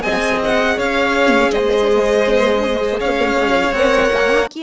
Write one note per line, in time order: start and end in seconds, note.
0.00 0.77 C4
0.00 3.70 G#4
0.00 0.76 D#5
0.00 0.39 G#5
0.44 0.79 F#5
0.76 1.51 C#4
0.76 1.50 C#5
0.76 1.51 F5
1.51 3.00 G#3
1.51 3.00 C5
1.51 2.99 D#5
3.00 3.72 C#4
3.00 4.48 C#5
3.00 3.74 F5
3.72 4.09 C4
3.72 4.48 A#4
3.72 4.48 F#5
4.12 4.48 A#3